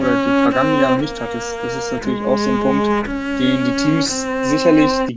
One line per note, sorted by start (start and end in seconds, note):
0.00 0.51 C#4
0.51 0.99 C4
0.99 2.01 A#3
2.03 3.05 G#3
3.06 4.07 C#4
4.08 5.09 C4